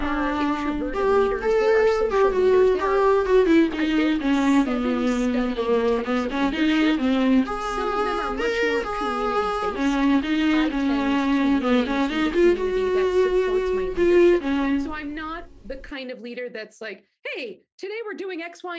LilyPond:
\new Staff \with { instrumentName = "viola" } { \time 4/4 \tempo 4 = 129 d'2 g'4 a'4~ | a'8 g'8 fis'4 g'4 fis'8 e'8 | dis'4 cis'4 b2 | ais4 b8 cis'8 dis'4 c'4 |
gis'2 ais'4 gis'4~ | gis'4 cis'4 dis'4 cis'4~ | cis'4 b8 cis'8 dis'8 f'8 fis'4~ | fis'2 f'4 cis'4 | }